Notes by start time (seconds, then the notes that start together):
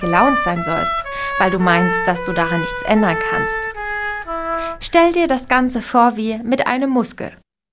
0.00 D5
0.55 E5
1.04 C#5
1.59 A4
2.14 B4
2.94 A4
3.74 G#4
4.25 E4